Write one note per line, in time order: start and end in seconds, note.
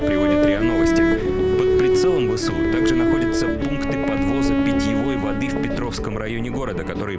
0.00 0.58 D4
0.58 1.18 E4
1.19 2.39 F#4
2.39 3.58 E4
3.58 5.98 C#4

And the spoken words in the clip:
приводит РИА Новости. Под прицелом ВСУ также находятся пункты подвоза питьевой воды в Петровском районе города, который